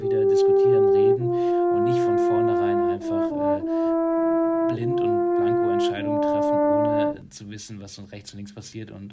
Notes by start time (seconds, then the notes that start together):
0.00 G4
1.19 F4
2.99 E4
3.29 D4
3.58 E4
4.79 F4
5.96 D4